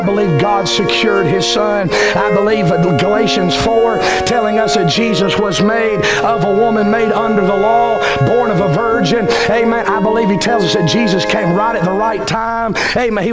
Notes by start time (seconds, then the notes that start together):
0.00 A#3 F4 A#4 C#5
1.86 G#3 G#4 C5 D#5
2.48 C#4 C#5 F5
3.12 C4
3.71 A#3 F#4 F#5
4.31 G#3 G#4 F5
4.92 F#3 A#4 D#5
5.53 G#3 G#4 C5
6.13 C#3 C#5 F5
8.58 C#4
8.91 C4
9.24 A#3 A#4
9.54 G#3
9.82 G3 D#4 A#5
10.42 G#3 C5 G#5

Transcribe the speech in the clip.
believe God secured his son. I believe Galatians 4 telling us that Jesus was made of a woman made under the law, born of a virgin. Amen. I believe he tells us that Jesus came right at the right time. Amen. He